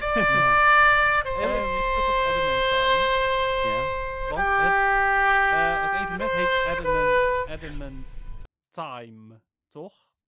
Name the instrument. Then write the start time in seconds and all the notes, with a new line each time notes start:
oboe
0.00 D5
1.24 C5
4.36 G4
6.19 C5
6.84 B4